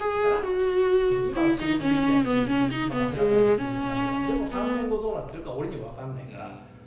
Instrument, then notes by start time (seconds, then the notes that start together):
viola
0.00 G#4
0.42 F#4
1.35 E4
1.59 D#4
1.80 C#4
2.24 B3
2.47 C#4
2.70 D#4
2.91 B3
3.16 G#3
3.58 C#4
4.51 B3